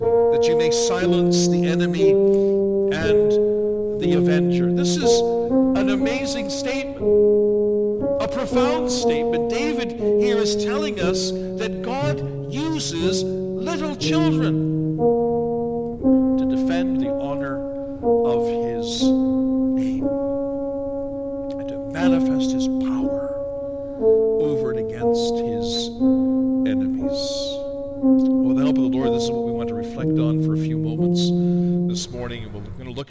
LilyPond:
\new Staff \with { instrumentName = "tuba" } { \time 4/4 \tempo 4 = 60 ais4 f4 g4 gis4 | f4 ais8 c'8 cis'4 gis4 | cis'8 b8 ais4 gis4 fis4 | cis4 fis4 dis4 ais4 |
c'4 cis'4 ais4 c'4 | cis'2 c'4 cis'4 | a4 ais4 c'4 cis'4 | c'4 ais4 dis4 f4 | }